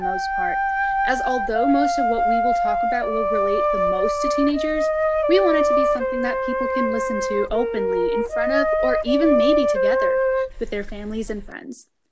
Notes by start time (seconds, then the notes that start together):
0.00 G5
1.53 F5
3.01 D5
4.52 D#5
5.22 D5
5.99 C5
7.52 A#4
8.28 D#5
9.05 D5
9.74 C5